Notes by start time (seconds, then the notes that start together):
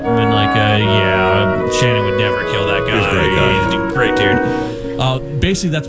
0.00 A#3 C#4 C#5 F#5
0.39 G#3
0.78 F#3 F#4 A#4 E5
1.58 B3 B4 D#5
2.00 C#5
2.37 E3 G#4
3.15 F#3 F#4 A#4
3.60 E4
3.93 B2 D#4 F#4 B4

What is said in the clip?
and like, uh, yeah, Shannon would never kill that guy. He's a great guy, He's yeah. a great dude. Uh, basically, that's